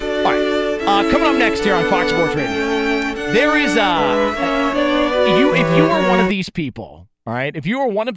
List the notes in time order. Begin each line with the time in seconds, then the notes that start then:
0.00 D4 F#4 A4 D5
0.78 C#4 E4 E5
1.57 B3 D4 F#5
2.36 A3 C#4 G5
3.15 D4 F#5
3.95 G#3 B4 E5
4.32 A#3 C#4 C#5
4.73 B3 D4 D5
5.11 F#4 B4
5.51 E3 G4 C#5
5.90 F#3 F#4 A#4